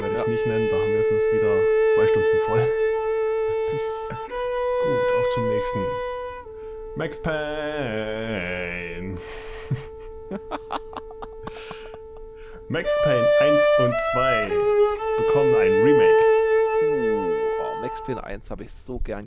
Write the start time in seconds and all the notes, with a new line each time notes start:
0.00 A4
4.29 B4
6.43 A4
12.84 D5
13.91 E5
14.48 G#4
14.98 A4